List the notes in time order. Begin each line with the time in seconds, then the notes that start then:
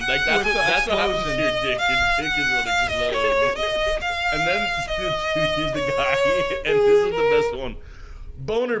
0.00 F#5
0.43 G#5
0.90 D#5
1.78 F5
2.22 F#5
2.66 F5
2.88 D#5
3.13 C#5
3.55 D#5
4.01 F5
4.87 D#5
5.74 C#5
6.66 G#4
7.11 A#4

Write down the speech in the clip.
Like that's what that's what happens to explosion. your dick. Your dick is what explodes. and then dude, here's the guy, and this is the best one. Boner